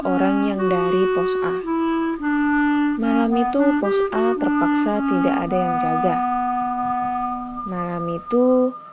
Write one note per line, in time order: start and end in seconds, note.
0.00 0.55 C#4
0.55 1.62 F#4
1.62 2.17 E4
2.19 2.99 D4
2.99 3.26 C#4
3.27 3.55 B3
3.55 3.81 D4
3.81 4.09 G4
4.10 4.36 F#4
4.36 4.90 D4
4.90 5.45 C#4
5.46 7.64 B3